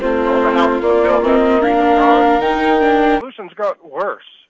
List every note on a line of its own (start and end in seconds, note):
0.00 0.81 A3
0.00 0.81 C4
0.00 1.61 F4
0.00 0.80 C5
0.81 2.38 A#3
0.81 1.22 A#3
0.81 1.22 D5
1.23 1.61 C4
1.23 1.62 D#5
1.61 2.41 D4
1.61 3.21 A#4
1.61 2.41 F5
2.38 3.18 D#3
2.38 2.80 D#4
2.38 3.21 G5
2.80 3.20 D4